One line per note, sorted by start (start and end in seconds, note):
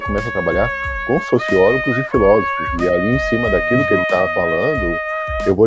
0.00 1.38 C#5
1.38 2.07 D#5
2.11 2.78 C#5
2.78 5.55 D#5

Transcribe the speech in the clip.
começo a trabalhar com sociólogos e filósofos, e ali em cima daquilo que ele está falando, eu vou